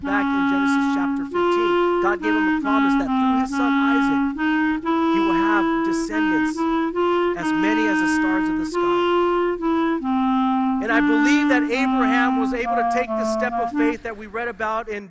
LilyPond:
\new Staff \with { instrumentName = "clarinet" } { \time 4/4 \tempo 4 = 138 cis'2. f'4~ | f'4 dis'4 cis'4 c'4 | cis'2 dis'4 e'4~ | e'2 dis'4 e'4 |
f'4 dis'2. | f'2 e'4 c'4~ | c'4 d'2 c'4~ | c'4 ais4 a4 ais8 d'8 | }